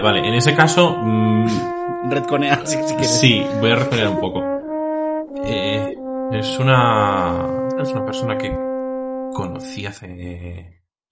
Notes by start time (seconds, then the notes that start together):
0.01 F4
2.64 D#4
3.28 C#4
3.94 D#4
4.29 C#4
4.60 D#4
5.27 C#4
5.95 C4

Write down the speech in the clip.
vale. En ese caso, mm, Redconea si, si quieres. sí, voy a referir un poco. Eh, es una, es una persona que conocí hace,